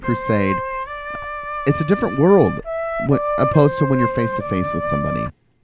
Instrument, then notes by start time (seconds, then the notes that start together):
flute
0.02 C5
0.85 D5
2.64 E5
3.10 D5
3.53 C5
4.40 D5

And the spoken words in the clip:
crusade it's a different world wh- opposed to when you're face to face with somebody.